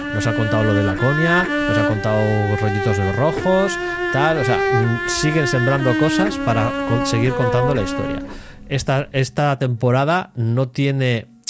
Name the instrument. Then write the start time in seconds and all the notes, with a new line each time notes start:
cello
0.00 D4
0.97 F4
1.46 D4
1.91 G4
3.39 F4
4.35 G4
4.83 F4
5.78 D#4
6.28 C#4
7.27 B3
7.76 C#4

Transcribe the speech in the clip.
Nos han contado lo de Laconia, nos han contado rollitos de los rojos, tal. O sea, mm, siguen sembrando cosas para seguir contando la historia. Esta, temporada no tiene